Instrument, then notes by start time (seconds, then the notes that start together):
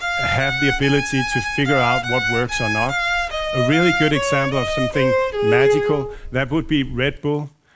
violin
0.00 F5
0.39 F#5
0.82 G#5
1.64 F5
2.03 F#5
2.48 G#5
2.88 F5
3.30 D#5
3.71 F5
4.13 C#5
4.51 D#5
4.93 C5
5.31 G#4